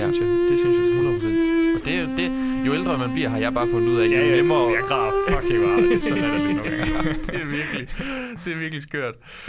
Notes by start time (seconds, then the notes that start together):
0.00 F4
1.20 E4
1.84 C4
3.59 F4
4.78 G4
5.42 F4
6.01 D4
6.64 D#4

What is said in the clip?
ja. synes jeg, det synes jeg sgu. 100 procent. Og det, det, jo ældre man bliver, har jeg bare fundet ud af, jo Ja, ja, nemmere... jeg græder fucking meget, det er så latterligt nogle gange. det er virkelig, det er virkelig skørt.